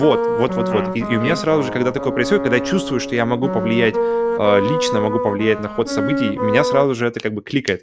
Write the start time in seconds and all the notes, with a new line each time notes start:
0.00 A#3
0.47 F#3
1.00 G#3
1.46 G#2
1.95 C#3
3.41 F#3
3.92 A#3
4.41 B3
5.37 G#3
5.84 C#4
6.35 B3